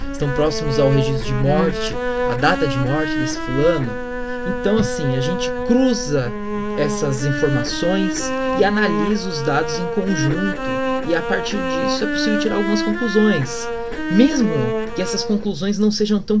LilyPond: \new Staff \with { instrumentName = "cello" } { \time 4/4 \tempo 4 = 125 cis'8 b8 a4. gis8 fis8 a8 | b4 cis'4 dis'4 e'4 | b1~ | b4 gis2 d'4 |
dis'4 c'4 gis4 ais4~ | ais4 dis'8 d'8 c'4 ais4 | c'4 d'4 e'4 f'4 | ais4 dis'4 a4 ais4 | }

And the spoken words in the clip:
estão próximos ao registro de morte, a data de morte desse fulano. Então, assim, a gente cruza essas informações e analisa os dados em conjunto, e a partir disso é possível tirar algumas conclusões. Mesmo que essas conclusões não sejam tão